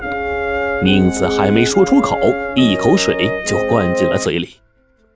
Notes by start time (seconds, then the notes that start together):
0.00 C#4 G#4 F5
0.84 G#3 C4 F#5
1.70 C#4 F5
2.57 F#3 A#4 D#5
3.43 G#3 C4 C5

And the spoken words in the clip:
名字还没说出口，一口水就灌进了嘴里。